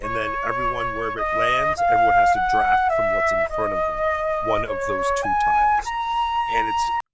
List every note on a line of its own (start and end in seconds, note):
0.02 1.17 C#5
1.17 1.75 D#5
1.77 2.34 F5
2.34 2.89 F#5
2.89 3.47 E5
3.49 4.65 D#5
4.67 5.22 C#5
5.22 5.81 G#5
5.85 7.00 A#5